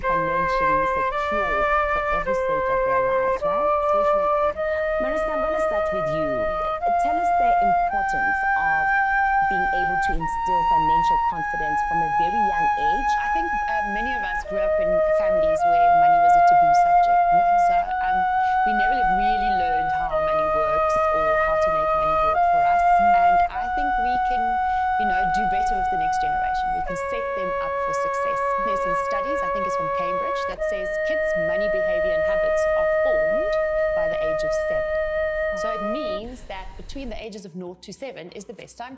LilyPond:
\new Staff \with { instrumentName = "flute" } { \time 4/4 \tempo 4 = 53 c''4 d''4 c''4 d''4 | dis''2 f''4 g''4~ | g''4 ais''4 gis''2~ | gis''8. dis''4 f''2 fis''16~ |
fis''4.~ fis''16 dis''2 f''16~ | f''8. fis''2. cis''16~ | cis''2. dis''4~ | dis''1 | }